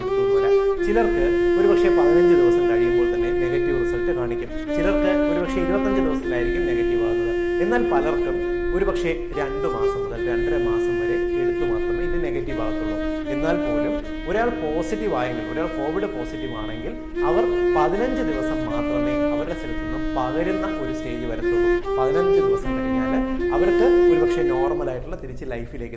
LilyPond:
\new Staff \with { instrumentName = "viola" } { \time 4/4 \tempo 4 = 77 g'4 f'2.~ | f'4.~ f'16 dis'16 d'4 c'4 | f'1 | g'4 f'2. |
dis'4 d'4 dis'2~ | dis'2 f'4 dis'4 | d'4 dis'2~ dis'8 f'8 | g'4 c'4 f'2 | }